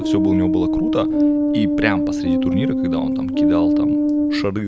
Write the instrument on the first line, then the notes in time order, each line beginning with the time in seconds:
tuba
0.00 D#4
1.12 D4
2.23 C4
3.33 D4